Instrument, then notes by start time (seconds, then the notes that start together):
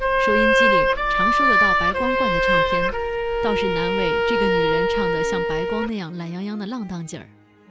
oboe
0.00 C5
0.96 D5
1.93 C5
2.92 A#4